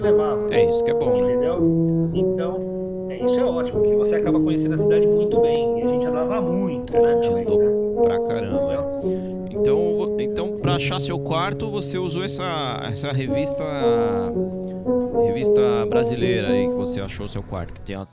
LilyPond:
\new Staff \with { instrumentName = "tuba" } { \time 4/4 \tempo 4 = 113 gis4 ais4 b4 e4 | fis2 b4 gis4 | dis4 gis4 ais4 b4~ | b4 ais4 gis4 ais4 |
cis'4 fis4 gis2 | cis1~ | cis4 cis'4 ais4 fis4 | b8 ais8 gis4 ais8 fis8 b4 | }